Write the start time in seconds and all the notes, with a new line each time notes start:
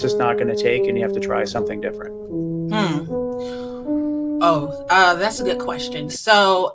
0.00 G#3
0.73 G3
1.53 G#3
2.29 E3
3.09 B3
3.85 D4
4.58 C#4
5.37 B3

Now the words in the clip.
just not going to take and you have to try something different? Hmm. Oh, uh, that's a good question. So